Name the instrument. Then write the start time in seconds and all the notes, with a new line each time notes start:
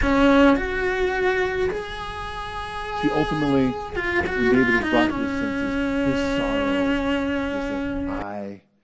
cello
0.02 C#4
0.56 F#4
1.70 G#4
3.95 F4
4.27 F#4
4.54 F4
4.82 D#4
5.09 C#4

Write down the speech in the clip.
See, ultimately, when David is brought to his senses, his sorrow is that I